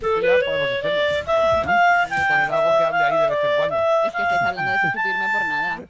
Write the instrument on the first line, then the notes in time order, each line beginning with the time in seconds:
clarinet
0.02 A4
0.22 B4
0.41 C#5
0.83 D5
1.26 E5
1.66 F5
2.09 G5
2.50 E5
2.91 F5
3.10 E5
3.29 D5
3.69 E5
4.12 F5
4.55 G5
4.95 A5